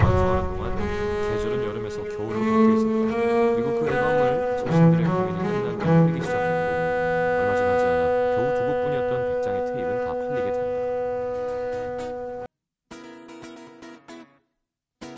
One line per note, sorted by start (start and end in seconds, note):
0.00 0.78 F#3
0.79 2.34 G#3
2.34 3.10 A3
3.10 3.87 A#3
3.90 4.68 B3
4.69 5.06 E3
5.06 5.43 F#3
5.43 5.82 G#3
5.83 6.22 E3
6.25 12.46 B3